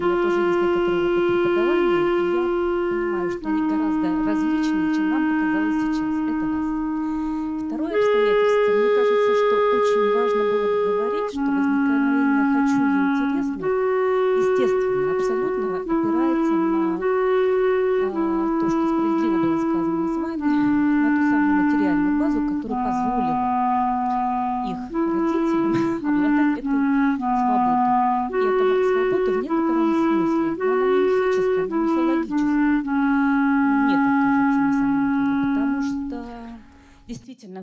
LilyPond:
\new Staff \with { instrumentName = "clarinet" } { \time 4/4 \tempo 4 = 53 f'2. dis'4~ | dis'2. gis'4~ | gis'2 cis'2 | fis'2 e'4 fis'4 |
e'2 d'2 | b2 e'4 d'8 cis'8 | b4 fis'4 e'4 fis'4 | e'8 d'8 cis'2. | }